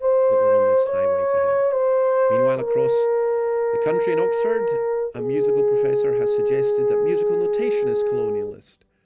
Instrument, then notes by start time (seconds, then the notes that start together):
horn
0.00 C5
0.86 C#5
1.71 C5
2.57 A#4
5.15 G#4